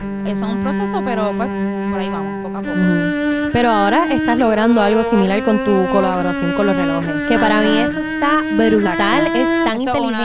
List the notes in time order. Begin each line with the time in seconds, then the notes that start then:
0.00 G3
2.64 D4
3.51 D#4
4.42 A#3
5.26 C4
6.14 C#4
7.05 D4
7.92 D#4
8.81 E4